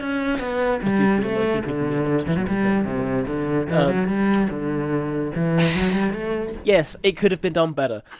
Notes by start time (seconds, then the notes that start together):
0.00 C#4
0.39 B3
0.82 G3
1.22 A3
1.65 D3
2.26 E3
2.36 F#3
2.47 G3
2.84 C3
3.27 D3
3.69 E3
3.87 F#3
4.07 G3
4.50 D3
5.35 E3
5.74 F#3
5.92 G3
6.13 A3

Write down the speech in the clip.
I do feel like you're giving me an optician's exam at the minute. Um, yes, it could have been done better,